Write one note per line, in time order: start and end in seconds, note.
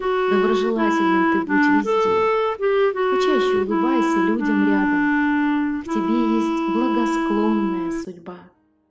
0.00 0.73 F#4
0.75 1.45 E4
1.45 1.82 D4
1.83 2.56 A4
2.58 2.93 G4
2.93 3.66 F#4
3.67 4.37 E4
4.37 5.83 D4
5.85 8.05 E4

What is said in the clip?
доброжелательным ты будь везде. Почаще улыбайся людям рядом, к тебе есть благосклонная судьба.